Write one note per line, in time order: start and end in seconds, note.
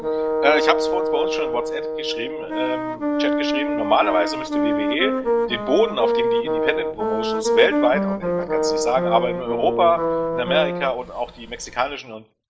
0.00 2.48 D#3
2.48 2.98 D#4
2.99 3.98 D4
4.01 4.49 D#4
4.49 4.98 D4
4.98 5.22 C4
5.23 5.47 A#3
5.47 5.96 G#3
5.96 6.43 A#3
6.43 6.93 D#3
6.98 7.43 A3
7.43 7.67 A#3
7.69 7.93 D4
7.93 8.18 G3
8.21 8.45 F3
8.47 8.95 D#3
8.95 9.43 F3
9.43 9.93 A#2
9.94 10.44 E3
10.44 10.94 F3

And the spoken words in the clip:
Äh, ich habe es vor uns bei uns schon in WhatsApp geschrieben, ähm, Chat geschrieben. Normalerweise müsste WWE den Boden, auf dem die Independent Promotions weltweit, auch weltweit kannst du nicht sagen, aber in Europa, in Amerika und auch die mexikanischen und